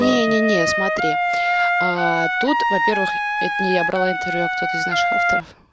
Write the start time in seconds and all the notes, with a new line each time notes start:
0.00 D#5
0.97 F5
1.96 F#5
2.46 A#5
2.92 G#5
3.94 F#5
4.91 F5